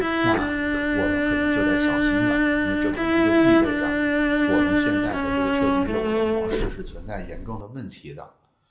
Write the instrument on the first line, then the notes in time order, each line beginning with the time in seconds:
cello
0.00 E4
0.37 D4
2.97 E4
3.64 D4
5.13 C#4
5.86 A3